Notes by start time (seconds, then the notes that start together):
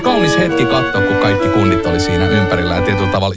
0.00 G#3 E4 D5 G#5
0.48 A#3 C#5 F#5
0.93 B3 D4 B4
1.37 C#4 E4 E5
1.61 A4
1.83 D4 F#5
2.29 C#4
2.73 B3 B4 G5